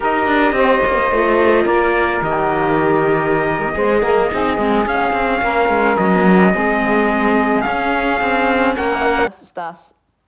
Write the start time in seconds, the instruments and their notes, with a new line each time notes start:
0.00 cello D#4, viola G4, saxophone A#4, trumpet D#5
0.27 cello D4
0.52 cello C4, saxophone C5
0.85 cello A#3
1.11 cello A3, viola F4
1.64 cello A#3, saxophone A#4, trumpet D5
2.21 cello D#3, viola G4, trumpet D#5
3.73 cello G#3, viola G#4, saxophone C5
4.01 cello A#3, saxophone A#4
4.30 cello C4, viola D#4, saxophone G#4
4.57 cello G#3, viola C4
4.85 viola C#4, cello C#4, trumpet F5
5.12 cello C4
5.41 cello A#3, saxophone A#4
5.68 cello G#3
5.97 cello F#3, trumpet D#5
6.51 cello G#3, viola C4, saxophone G#4
7.61 viola C#4, cello C#4, trumpet F5
8.20 cello C4
8.75 cello A#3, saxophone A#4, trumpet F#5